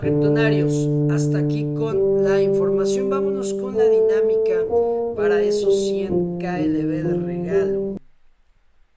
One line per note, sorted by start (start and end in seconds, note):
0.02 1.89 D3
1.89 3.72 G3
3.72 4.66 A3
4.69 5.15 A#3
5.15 5.61 G#3
5.61 6.08 G3
6.09 6.55 F3
6.55 7.01 D#3
7.03 7.49 F3
7.49 7.96 G3